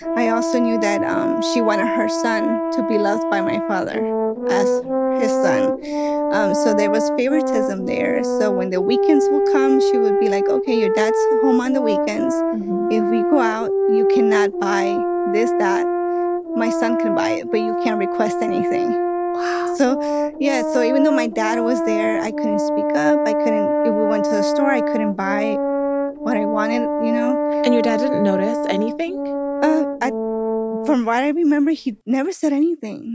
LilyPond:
\new Staff \with { instrumentName = "horn" } { \time 4/4 \tempo 4 = 62 e'1 | a8 b8 c'4 d'4. c'8 | b4 g'2 a'4 | d'8 e'8 f'4 g'4 f'4~ |
f'4 e'4 f'2~ | f'8 d'8 dis'4 e'4 d'4~ | d'2 cis'4 d'4~ | d'2 cis'4 a4 | }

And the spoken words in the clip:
I also knew that um, she wanted her son to be loved by my father as his son. Um, so there was favoritism there. So when the weekends would come, she would be like, okay, your dad's home on the weekends. Mm-hmm. If we go out, you cannot buy this, that. My son can buy it, but you can't request anything. Wow. So, yeah. So even though my dad was there, I couldn't speak up. I couldn't, if we went to the store, I couldn't buy what I wanted, you know? And your dad didn't notice anything? Uh, I, from what I remember, he never said anything.